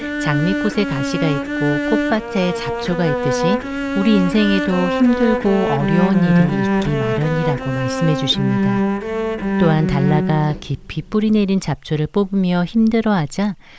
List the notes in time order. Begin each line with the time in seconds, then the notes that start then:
0.00 D4
0.73 C#4
1.46 D4
2.15 A#3
2.88 B3
3.62 C#4
4.35 D4
4.69 C4
5.04 B3
5.43 A3
5.80 G3
6.12 F3
6.48 G3
6.86 A3
7.21 B3
7.58 C4
8.34 G3
9.01 A3
9.41 G3
9.76 F#3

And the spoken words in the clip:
장미꽃에 가시가 있고 꽃밭에 잡초가 있듯이 우리 인생에도 힘들고 어려운 일이 있기 마련이라고 말씀해 주십니다. 또한 달라가 깊이 뿌리 내린 잡초를 뽑으며 힘들어하자